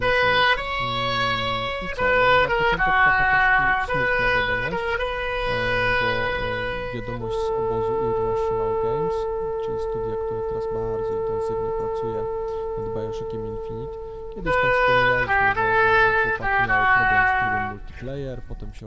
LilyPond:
\new Staff \with { instrumentName = "oboe" } { \time 4/4 \tempo 4 = 108 b'4 cis''2~ cis''8 b'8~ | b'8 ais'8 fis'2 b'4~ | b'8 ais'8 b'2.~ | b'4 a'2.~ |
a'1~ | a'1~ | a'2 b'4. g'8 | a'4. g'8 fis'2 | }